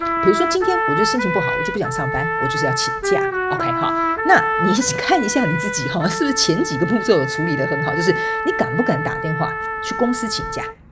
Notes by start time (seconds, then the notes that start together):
0.00 E4
0.60 A4
1.18 B4
1.83 A4
3.02 G4
3.32 F#4
3.58 E4
4.17 A4
4.79 B4
6.00 A4